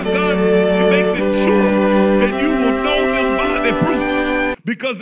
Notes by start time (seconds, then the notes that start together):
0.00 F#3 A3 A4 D5
1.16 G3 D4 G4 B4
2.29 C4 E5
3.42 B3 D4
3.99 G5